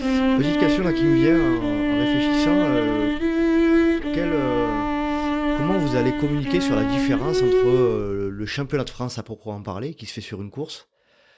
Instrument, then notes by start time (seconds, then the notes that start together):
viola
0.00 C4
0.41 D4
0.83 E4
1.60 D4
3.20 E4
4.03 D4
6.43 C#4
7.20 F#4